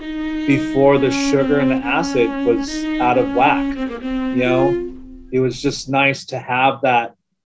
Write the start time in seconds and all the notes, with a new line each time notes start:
0.00 D#4
0.93 C#4
1.37 C4
1.81 C#4
2.67 D#4
3.13 C#4
3.76 C4
3.88 A#3
4.01 C4
4.44 F4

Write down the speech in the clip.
before the sugar and the acid was out of whack you know it was just nice to have that